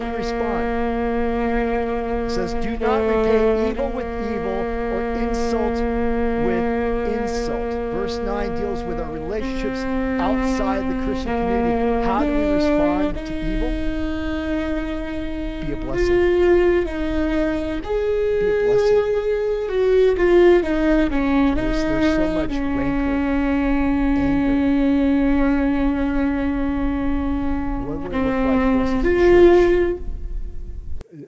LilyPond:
\new Staff \with { instrumentName = "viola" } { \time 4/4 \tempo 4 = 64 ais2. a4 | ais1~ | ais2 c'2 | ais4 d'4 dis'2~ |
dis'4 f'4 dis'4 gis'4~ | gis'4 fis'8 f'8 dis'8 cis'8 dis'4 | cis'1~ | cis'2 c'4 f'4 | }